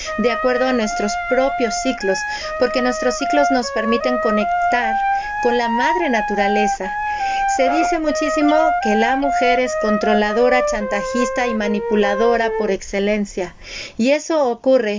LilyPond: \new Staff \with { instrumentName = "flute" } { \time 4/4 \tempo 4 = 150 dis''2 f''2~ | f''4 gis''4 dis''2 | f''4 cis''4 dis''4 f''4 | g''4 gis''4 ais''4 gis''4 |
g''4 gis''4 g''4 f''4 | dis''4 f''4 g''4 f''4 | dis''4 f''8 dis''8 d''4 c''4~ | c''4 ais'4 c''4 a'4 | }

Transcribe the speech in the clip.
de acuerdo a nuestros propios ciclos, porque nuestros ciclos nos permiten conectar con la madre naturaleza. Se dice muchísimo que la mujer es controladora, chantajista y manipuladora por excelencia, y eso ocurre